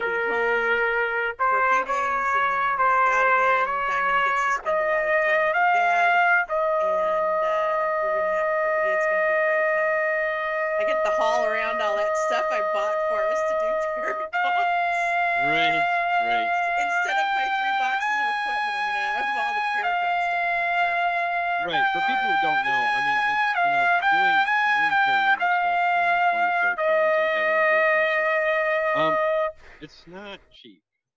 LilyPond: \new Staff \with { instrumentName = "trumpet" } { \time 4/4 \tempo 4 = 65 ais'4. c''8 cis''4 c''4 | cis''4 dis''4 f''4 dis''4~ | dis''1~ | dis''2.~ dis''8 f''8~ |
f''2~ f''8 g''4 gis''8~ | gis''4. f''2 g''8~ | g''8 gis''4 f''8 g''8 gis''8 g''8 f''8~ | f''4 dis''2. | }